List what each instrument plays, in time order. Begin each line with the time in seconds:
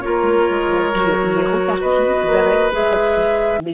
0.00 bassoon A#3, clarinet F4, oboe A#4, flute C#5
0.49 bassoon G#3
0.93 bassoon F#3, clarinet F#4
1.80 bassoon B3, oboe B4, flute D#5
2.26 bassoon A#3
2.71 bassoon G#3, clarinet G#4, flute E5